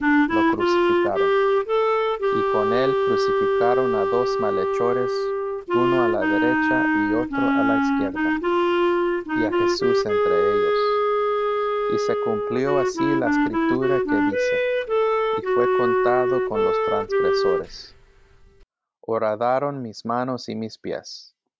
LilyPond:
\new Staff \with { instrumentName = "clarinet" } { \time 4/4 \tempo 4 = 109 d'8 e'8 f'4 g'4 a'4 | g'1~ | g'2~ g'16 f'4 dis'8.~ | dis'4~ dis'16 cis'4. dis'8 f'8.~ |
f'8. dis'8 f'8 g'8 gis'4.~ gis'16~ | gis'2. fis'8 e'8 | d'8 e'8 fis'8 d'8 b'4 a'4 | fis'2 a'4 g'4 | }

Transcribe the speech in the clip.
lo crucificaron. Y con él crucificaron a dos malhechores, uno a la derecha y otro a la izquierda, y a Jesús entre ellos. Y se cumplió así la escritura que dice, y fue contado con los transgresores. Horadaron mis manos y mis pies,